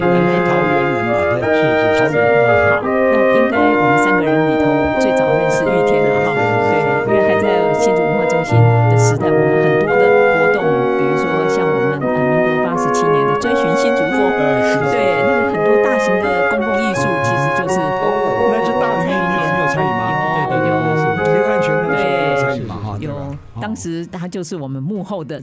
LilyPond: <<
  \new Staff \with { instrumentName = "trumpet" } { \time 4/4 \tempo 4 = 85 f''2 g''4 f''4 | dis''4 f''4 g''2 | f''2 dis''8 f''4.~ | f''4 dis''4 f''4 fis''4~ |
fis''4 dis''4 cis''4 fis''4~ | fis''4 f''4 dis''4 f''8 fis''8 | gis''4 ais''2 gis''4 | ais''4 fis''2 f''4 | }
  \new Staff \with { instrumentName = "horn" } { \time 4/4 c''4. d''8 dis''4 d''4 | c''4 ais'2 c''4~ | c''4 ais'2~ ais'8 b'8 | ais'8 gis'8 fis'4 gis'4 fis'4 |
ais'4 fis'4 gis'4 cis''4 | gis'16 dis''8. cis''4 c''4 cis''4~ | cis''1~ | cis''4 c''8 ais'8 c''4 cis''4 | }
  \new Staff \with { instrumentName = "trombone" } { \time 4/4 gis'2 ais'4. gis'8 | g'4 f'4 dis'2~ | dis'4 d'4 dis'2 | d'4 ais4 b4 cis'4~ |
cis'4 dis'4 f'4 cis'4 | gis'2.~ gis'8 fis'8 | f'4 fis'2 f'4 | fis'2 gis'2 | }
  \new Staff \with { instrumentName = "tuba" } { \time 4/4 f4 f'4 dis'4 ais4 | c'4 d'4 dis'8 d'8 c'8 ais8 | gis2 g8 gis8 ais4 | ais,4 dis4 gis4 ais4 |
fis4 b4. gis8 ais4 | c'4 cis'4 gis4 cis'4 | cis4 fis8 gis8 ais8 b8 cis'4 | fis4 dis4 gis4 cis'4 | }
>>